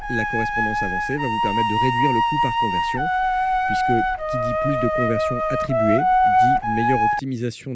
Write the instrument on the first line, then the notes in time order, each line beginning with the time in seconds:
flute
0.00 G#5
1.17 A#5
2.96 F#5
4.17 D#5
5.69 E5
5.98 F#5
6.61 G#5